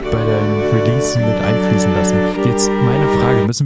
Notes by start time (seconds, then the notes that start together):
0.00 D3 A3 F#4 D5
1.17 F#3 D4 A4
2.33 G3 G4 A#4
2.90 D#4